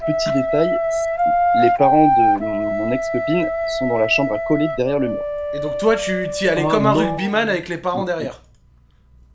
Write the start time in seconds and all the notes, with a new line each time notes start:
0.00 E5
1.17 F5
1.78 G5
2.39 E5
4.79 D5